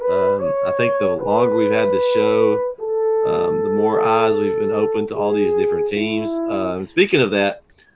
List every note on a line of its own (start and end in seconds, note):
0.00 0.39 B4
0.39 1.18 C#5
1.19 2.77 B4
2.78 5.13 A4
5.13 5.92 G#4
5.95 6.74 E4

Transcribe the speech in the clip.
Um, I think the longer we've had this show, um, the more eyes we've been open to all these different teams. Um, speaking of that,